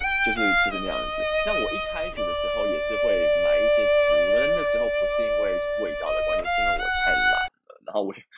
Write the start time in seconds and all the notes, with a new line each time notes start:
0.00 G5
0.36 F5
0.70 D#5
2.16 D5
6.06 D#5
6.44 F5
6.79 F#5